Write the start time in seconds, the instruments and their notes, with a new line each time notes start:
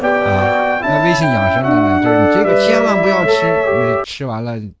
0.00 tuba B3, trombone G4, horn D5, trumpet G5
0.40 trombone F#4
0.80 tuba C#4, trombone E4, horn E5, trumpet A5
1.22 trumpet G5
1.62 tuba D4, trombone F#4, trumpet F#5
2.04 trombone A4, horn D5
2.43 tuba G3, trombone B4, trumpet E5
2.85 trombone E4
3.21 tuba A3, horn C#5
3.27 trombone A4
3.65 trombone G4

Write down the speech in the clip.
啊。那微信养生的呢，就是你这个千万不要吃，那吃完了